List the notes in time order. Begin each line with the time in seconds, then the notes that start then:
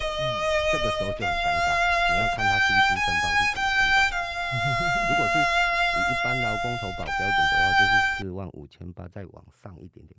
0.00 D#5
1.21 F5
2.37 G5
2.96 G#5
3.55 G5
4.11 F5
7.06 G5